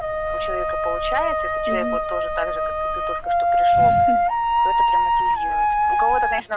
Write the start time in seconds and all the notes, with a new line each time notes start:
0.00 D#5
3.22 F5
4.28 A#5
5.35 G#5